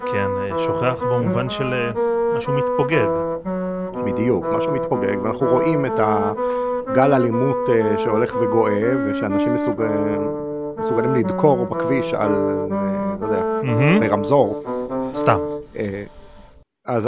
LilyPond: \new Staff \with { instrumentName = "bassoon" } { \time 4/4 \tempo 4 = 123 b4 e4 b8 fis8 gis4 | ais4 b4 e4 fis4 | b,4 e4 b,4 e4 | a4 b4 c'4 b4 |
a4 b4 cis'4 d'4 | d2 a4 fis4 | e4 d4 g4 a4 | d2 b,8 c8 d4 | }